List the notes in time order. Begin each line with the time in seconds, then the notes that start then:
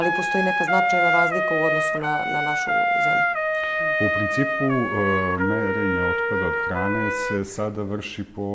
0.00 G#5
0.67 F5
1.31 D#5
2.03 F#5
2.68 F5
3.34 D#5
4.69 C#5
5.39 A#4
6.74 B4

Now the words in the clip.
li postoji neka značajna razlika u odnosu na, na našu zemlju? U principu, e, merenje otpada od hrane se sada vrši po